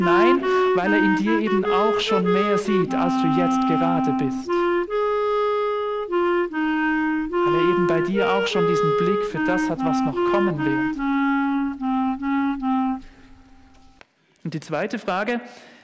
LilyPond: \new Staff \with { instrumentName = "clarinet" } { \time 4/4 \tempo 4 = 148 f'4 fis'4 dis'4 e'8 fis'8 | gis'4 a'8 gis'4 fis'8 c'4~ | c'2. f'4 | gis'2. f'4 |
dis'2 f'2 | ais'4 gis'2 dis'4 | c'4 f'4 dis'4 cis'4~ | cis'4 c'4 cis'4 c'4 | }